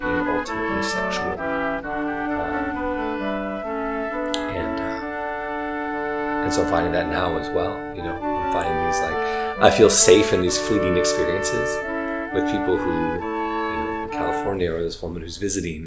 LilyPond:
<<
  \new Staff \with { instrumentName = "flute" } { \time 4/4 \tempo 4 = 132 b'4 cis''4 d''4 e''4 | fis''2. e''4~ | e''2. fis''4~ | fis''1~ |
fis''4. g''8 a''4 g''4 | fis''4 e''2 d''4~ | d''2 e''4 fis''4 | gis''4 a''2 fis''4 | }
  \new Staff \with { instrumentName = "oboe" } { \time 4/4 fis'8 gis'8 a'2 g'4 | fis'8 g'8 a'4 b'2 | a'4. gis'8 a'2~ | a'1~ |
a'2 d''2~ | d''2 cis''4 a'4~ | a'1 | b'4 cis''2 a'4 | }
  \new Staff \with { instrumentName = "clarinet" } { \time 4/4 d'4 e'4 a8 b8 cis'4 | d'1 | cis'4 d'4 e'4 d'4~ | d'1~ |
d'4. e'8 fis'4 g'4 | a'4 b'4 a'4 fis'4~ | fis'2 e'4 d'4~ | d'4 e'2 d'4 | }
  \new Staff \with { instrumentName = "bassoon" } { \time 4/4 b4 a8 g8 fis4 e4 | d4 d'8 cis'8 b8 a8 g4 | a4 b4 cis'4 d'4~ | d'4 d2.~ |
d2 d'8 cis'8 b4 | a4 g4 a4 d4~ | d2 cis'4 d'4 | b4 a2 d4 | }
>>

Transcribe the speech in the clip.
being ultimately sexual um, and uh, and so finding that now as well. You know, I'm finding these like I feel safe in these fleeting experiences with people who, you know, in California or this woman who's visiting